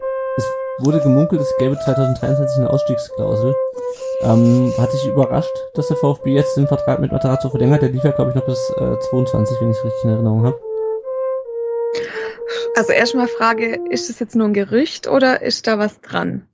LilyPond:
\new Staff \with { instrumentName = "horn" } { \time 4/4 \tempo 4 = 136 c''2 d''4 c''4 | e''4 d''2 c''4~ | c''8 b'8 c''2.~ | c''4 b'4 c''4 d''4 |
e''4 a'4 d''4 c''4~ | c''2.~ c''8 ais'8 | a'4 c''4 ais'4. a'8 | ais'2~ ais'8 a'8 f'4 | }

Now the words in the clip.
es wurde gemunkelt, es gäbe 2023 eine Ausstiegsklausel. Ähm, hat dich überrascht, dass der VfB jetzt den Vertrag mit Matarazzo verlängert? Der lief ja, glaube ich, noch bis äh, 22, wenn ich es richtig in Erinnerung habe. Also erstmal Frage, ist das jetzt nur ein Gerücht oder ist da was dran?